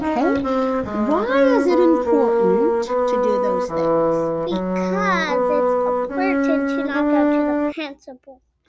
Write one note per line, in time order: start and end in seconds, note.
0.00 0.20 D#4
0.20 0.40 C#4
0.43 0.84 C4
0.84 1.25 G#3
1.27 1.68 C#4
1.68 2.04 B3
2.04 2.85 A#3
2.86 3.67 B3
3.67 4.49 E3
4.50 5.26 F#3
5.26 6.07 B3
6.08 6.89 C#4
6.93 7.72 D4